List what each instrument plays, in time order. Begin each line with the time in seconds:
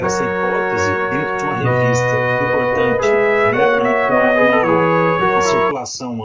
0.00 tuba F#3, trombone F#4, horn A#4, trumpet C#5
1.61 tuba B2, horn B4, trumpet D#5
2.46 tuba B3
2.74 tuba A#3
2.98 tuba G#3, trombone G#4, trumpet E5
3.52 tuba A#3, trombone F#4, horn C#5, trumpet F#5
3.83 trumpet E5
4.08 tuba B3, trumpet D#5
4.35 trombone G#4, horn B4
4.51 trombone A4
4.62 tuba E3, trombone G#4, trumpet C#5
5.19 tuba F#3, trombone F#4, horn A#4
5.45 trombone E4